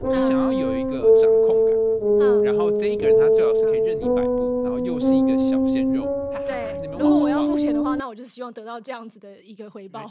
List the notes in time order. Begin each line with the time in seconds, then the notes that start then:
0.02 C4
1.00 A3
2.00 G#3
3.01 A3
4.01 B3
5.00 C4
5.99 C#4
6.99 D4